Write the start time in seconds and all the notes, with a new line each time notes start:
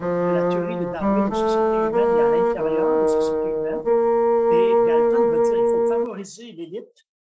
0.00 F3
1.00 G3
1.29 A3
1.91 A#3
2.56 D#3
3.84 A#3